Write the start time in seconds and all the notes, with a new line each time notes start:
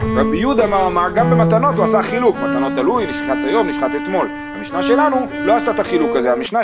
0.00 A3
0.60 G#3
1.18 E3
1.75 A3
2.06 B3
2.34 C#4
2.98 D4
4.70 C#4
5.30 D4
5.86 A#3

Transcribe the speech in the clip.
רבי יהודה מה אמר? גם במתנות הוא עשה חילוק, מתנות תלוי, נשחט היום, נשחט אתמול. המשנה שלנו לא עשתה את החילוק הזה, המשנה